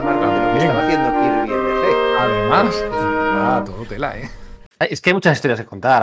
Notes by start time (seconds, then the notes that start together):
0.00 D4 F4 A#4 F5
0.74 D#4 G5
1.11 D4 F4
1.46 C4 G4 C5 D#5
1.83 A#3
2.20 G#3 G#4
2.90 D#4 A#4
3.29 G3